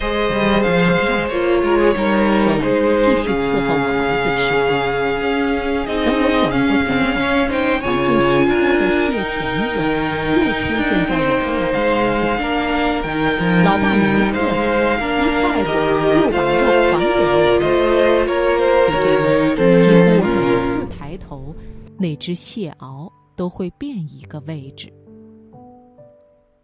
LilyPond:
<<
  \new Staff \with { instrumentName = "violin" } { \time 4/4 \tempo 4 = 92 dis''4 f''4 cis''2 | c''4 f''2.~ | f''4 dis''4 f''4. g''8 | gis''2 g''2~ |
g''2 f''2 | g''2 f''2 | dis''4 f''4 d''4 dis''4 | cis''8 c''8 cis''4 c''4 ais'4 | }
  \new Staff \with { instrumentName = "violin" } { \time 4/4 c''2~ c''8 ais'16 gis'16 ais'4 | gis'1~ | gis'2. cis''8 c''8 | cis''4 ais'2.~ |
ais'4 c''2 ais'4~ | ais'2 c''4 ais'4~ | ais'4 c''4 ais'4 c''4 | ais'2 a'4 f'4 | }
  \new Staff \with { instrumentName = "viola" } { \time 4/4 gis'2 f'4 dis'4~ | dis'4 cis'2.~ | cis'4 dis'4 cis'8 c'8 cis'8 dis'8 | f'2 dis'2~ |
dis'2. d'4 | dis'2. d'4 | g'4 f'2.~ | f'4 fis'8 dis'8 c'8 cis'16 dis'16 cis'4 | }
  \new Staff \with { instrumentName = "cello" } { \time 4/4 gis8 g8 f8 gis8 ais8 gis8 g4 | gis4 cis2. | cis'4 c'4 cis'2 | cis4 d'4 dis'4 dis4 |
dis'8 d'8 c'8 ais8 gis4 ais4 | dis8 f8 g4 gis4 ais4 | dis4 a4 ais4 a4 | ais4 dis4 f4 ais,4 | }
>>